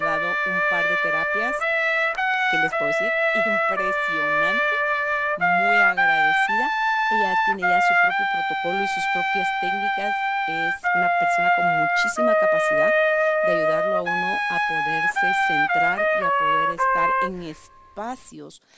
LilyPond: \new Staff \with { instrumentName = "trumpet" } { \time 4/4 \tempo 4 = 111 d''2. e''4 | fis''4 e''2 d''4~ | d''2 f''4 g''4 | a''2 f''4 g''4~ |
g''1 | f''2~ f''8 dis''4.~ | dis''2 gis''2 | g''4 f''8 dis''8 cis''4 c''4 | }